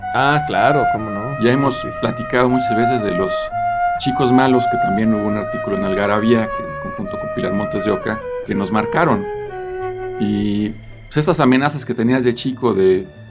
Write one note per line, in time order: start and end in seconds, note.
0.00 0.50 F#5
0.52 0.97 F5
0.97 2.47 D#5
2.48 2.98 F5
2.98 3.48 D#5
3.49 3.99 F5
4.00 4.49 F#5
4.49 4.99 F5
5.02 6.00 D#5
6.00 7.00 C#5
7.02 8.00 D#5
8.00 8.20 C#5
8.20 8.45 B4
8.52 9.01 A#4
9.01 9.48 G#4
9.48 10.48 F#4